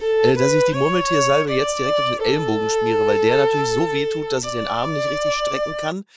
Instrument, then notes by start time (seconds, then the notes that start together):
violin
0.00 A4
0.36 B4
0.73 C#5
1.47 D5
2.19 A4
4.43 D5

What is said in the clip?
dass ich die Murmeltiersalbe jetzt direkt auf den Ellenbogen schmiere, weil der natürlich so weh tut, dass ich den Arm nicht richtig strecken kann.